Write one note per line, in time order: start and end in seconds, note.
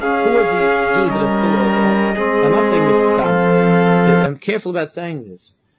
0.00 1.07 C#4
0.00 2.16 C#4
0.00 1.07 G#4
0.00 1.07 F5
1.08 2.15 G3
1.08 2.14 A#4
1.08 3.22 D#5
2.14 3.23 G#3
2.14 4.26 C4
2.14 3.21 G#4
3.23 4.26 F3
3.23 4.26 A4
3.23 4.26 F5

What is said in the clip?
who are the Jews that are still Orthodox, I'm not saying this stam, I'm careful about saying this.